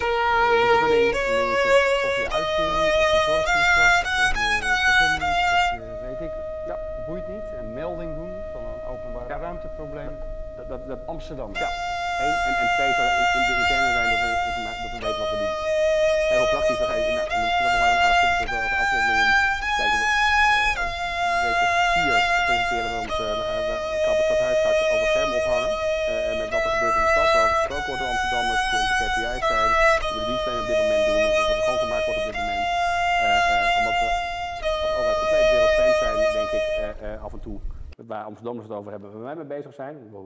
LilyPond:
\new Staff \with { instrumentName = "violin" } { \time 4/4 \tempo 4 = 52 ais'4 cis''4 dis''4 f''8 fis''16 gis''16 | fis''8 f''8 dis''2.~ | dis''2 f''2~ | f''4 dis''2 f''4 |
g''4 gis''4 f''2 | dis''2. e''4 | fis''4. e''8 dis''2 | f''2 dis''2 | }